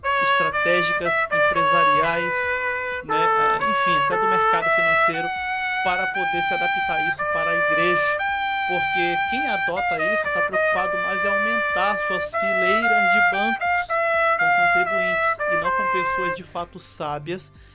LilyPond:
\new Staff \with { instrumentName = "trumpet" } { \time 4/4 \tempo 4 = 117 cis''4 d''4 e''8 d''8 cis''4 | b'2 a'4 cis''4 | a'4 e''4 fis''2 | g''2 d''2 |
g''2. f''8 dis''8 | d''8 dis''8 d''2. | e''4 f''4 g''8 f''8 e''4 | f''4 e''4 d''8 c''4. | }